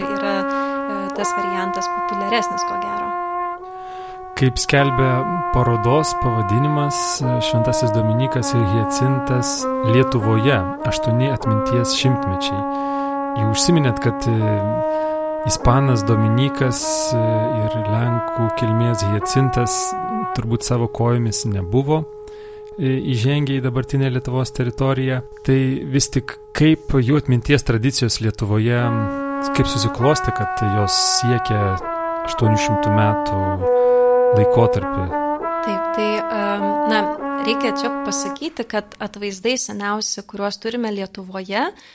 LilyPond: \new Staff \with { instrumentName = "trombone" } { \time 4/4 \tempo 4 = 50 cis'4 f'2 fis'4 | f'2 dis'4 cis'4 | c'8 cis'8 dis'8 c'8 cis'2 | dis'4 cis'4 dis'4 e'4 |
fis'4 gis'2.~ | gis'1 | cis'4 fis'4. e'8 d'4 | b4 cis'16 d'16 e'4 d'8 cis'4 | }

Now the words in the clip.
yra e, tas variantas populiaresnis, ko gero. Kaip skelbia parodos pavadinimas e, Šventasis Dominikas ir Hiecintas Lietuvoje- aštuoni atminties šimtmečiai. Jau užsiminėt, kad Ispanas Dominikas ir Lenkų kilmės Hiecintas turbūt savo kojomis nebuvo įžengė į dabartinę Lietuvos teritoriją. Tai vis tik kaip jų atminties tradicijos Lietuvoje, kaip susiklosti, kad jos siekia 800 metų laikotarpį? Taip, tai, na, reikia čia pasakyti, kad atvaizdai seniausi, kuriuos turime Lietuvoje,